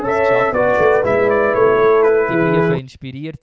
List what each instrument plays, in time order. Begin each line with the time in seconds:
0.00 tuba C#4, trombone A4, horn C#5
0.06 trumpet E5
0.52 tuba B3, trombone F#4, horn B4, trumpet D5
0.78 tuba A3
1.03 tuba G#3, trombone E4, trumpet E5
1.30 trumpet D5
1.54 tuba A3, trumpet C#5
1.78 horn A4
2.02 trumpet B4
2.29 tuba E3, horn G#4